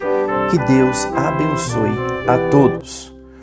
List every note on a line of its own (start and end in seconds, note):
0.00 1.09 G3
0.00 0.28 B3
0.00 0.54 D4
0.00 0.27 G4
0.27 0.56 C4
0.27 0.55 A4
0.54 1.12 D4
0.54 1.66 G4
0.54 1.13 B4
1.09 1.65 E3
1.09 1.68 E4
1.09 1.68 C5
1.65 2.21 B2
1.65 1.95 D4
1.65 2.23 F#4
1.65 2.80 D5
1.95 2.23 C4
2.23 2.81 E3
2.23 2.79 B3
2.23 2.79 G4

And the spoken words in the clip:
Que Deus abençoe a todos.